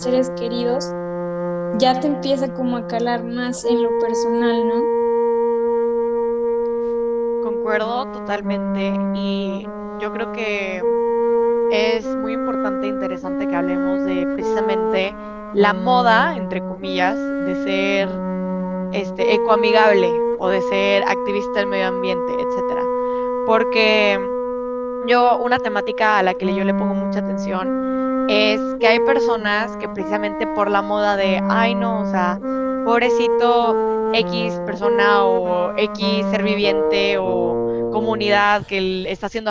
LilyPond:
\new Staff \with { instrumentName = "bassoon" } { \time 4/4 \tempo 4 = 50 f2. ais4~ | ais2~ ais8 gis8 g4 | gis4 ais4 c'4 cis'4 | a8 gis8 fis4 cis'4 fis4 |
ais4 b2.~ | b2 g4 c'4 | ais8 gis8 dis'4 g4 c'8 ais8 | a8 f8 ais8 gis8 g8 dis8 ais,4 | }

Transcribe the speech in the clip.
seres queridos, ya te empieza como a calar más en lo personal, ¿no? Concuerdo totalmente y yo creo que es muy importante e interesante que hablemos de precisamente la moda, entre comillas, de ser este, ecoamigable o de ser activista del medio ambiente, etcétera. Porque yo una temática a la que yo le pongo mucha atención es que hay personas que precisamente por la moda de, ay no, o sea, pobrecito X persona o X ser viviente o comunidad que está siendo